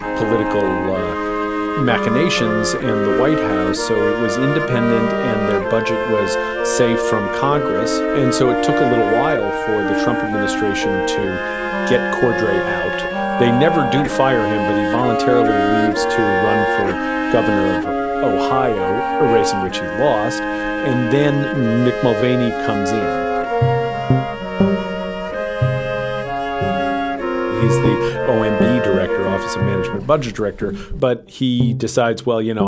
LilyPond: <<
  \new Staff \with { instrumentName = "flute" } { \time 4/4 \tempo 4 = 64 gis'4 c''4 d''4 dis''4 | d''4 dis''4 c''4 d''4 | dis''4 f''4 g''2 | gis''2 g''4 gis''4 |
f''4 g''4 gis''4 f''4 | g''4 gis''2 dis''4 | f''2 dis''2 | f''4 cis''4 dis''4 cis''4 | }
  \new Staff \with { instrumentName = "clarinet" } { \time 4/4 dis'4 gis'2 g'8 a'8 | ais'2 c''4. ais'8 | a'4 ais'2 c''4~ | c''4 cis''2 c''4 |
gis'4 cis''4 c''4 gis'4 | ais'4 c''2. | cis''2. c''4 | cis''4 f'4 c''4 ais'4 | }
  \new Staff \with { instrumentName = "cello" } { \time 4/4 c'4 dis'4 f'4 dis'4 | f'4 g'4 f'2 | dis'4 f'4 dis'2 | f'2 ais4 dis'4 |
cis'8 dis'8 f'4 dis'4 cis'4~ | cis'4 dis'2 gis'4~ | gis'4 ais'2 gis'4~ | gis'4 ais'4 f'2 | }
  \new Staff \with { instrumentName = "bassoon" } { \time 4/4 gis,4 gis4 g8 f8 c'4 | ais8 gis8 g4 a4 ais4 | c'4 d'4 dis'8 d'8 c'8 ais8 | gis8 g8 f4 g4 gis4 |
cis'4 ais4 c'4 cis'4 | ais4 gis2. | cis'8 c'8 ais8 gis8 fis4 gis4 | cis8 cis'8 c'8 ais8 a4 ais4 | }
>>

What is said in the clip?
political uh, machinations and the White House. So it was independent and their budget was safe from Congress. And so it took a little while for the Trump administration to get Cordray out. They never do fire him, but he voluntarily leaves to run for governor of Ohio, a race in which he lost. And then Mick Mulvaney comes in. He's the OMB director, Office of Management Budget Director, but he decides, well, you know,